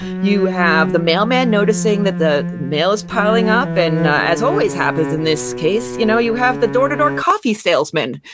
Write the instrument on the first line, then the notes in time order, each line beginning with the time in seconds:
cello
0.00 F#3
1.02 F3
3.10 F#3
3.63 E3
4.16 D3
4.66 C#3
5.17 B2
6.23 C#3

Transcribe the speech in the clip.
You have the mailman noticing that the mail is piling up. And uh, as always happens in this case, you know, you have the door to door coffee salesman.